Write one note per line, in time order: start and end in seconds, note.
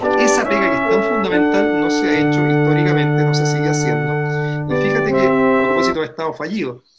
0.00 0.43 B3
0.00 0.44 D4
0.00 0.42 G4
0.00 0.44 D5
0.42 0.85 C#4
0.42 1.28 C#4
0.42 0.85 E4
0.42 1.29 E5
0.85 1.27 A3
0.85 4.68 A4
1.28 5.10 D4
1.28 2.14 D4
1.28 4.69 F#5
2.14 4.69 D3
4.68 5.08 B3
4.68 5.95 G4
4.68 5.12 D5
5.08 5.93 C4
5.08 5.95 C4
5.08 5.95 E5